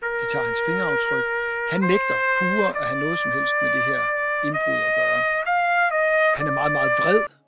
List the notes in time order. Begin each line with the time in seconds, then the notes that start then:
0.02 A#4
1.81 C5
2.74 D5
4.53 D#5
5.45 F5
5.90 D#5
6.39 D5